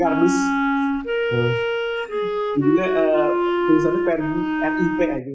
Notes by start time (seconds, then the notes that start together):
0.00 C#4
1.04 A#4
2.08 G#4
2.59 F#4
3.10 F4
4.15 D#4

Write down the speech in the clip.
kardus Hmm. judulnya eh, tulisannya Fergie RIP aja